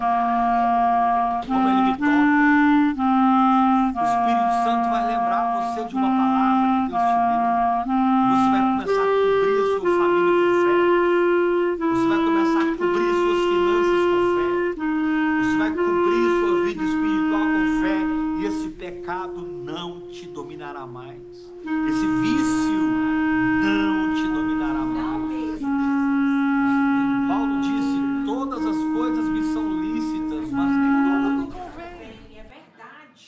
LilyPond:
\new Staff \with { instrumentName = "clarinet" } { \time 4/4 \tempo 4 = 61 ais4. c'8 d'4 c'4 | ais2 c'4 ais4 | c'4 g'4 f'2 | e'4 f'2 dis'4 |
f'4 dis'2 f'4~ | f'2 dis'2~ | dis'2 cis'2~ | cis'4 dis'2 cis'4 | }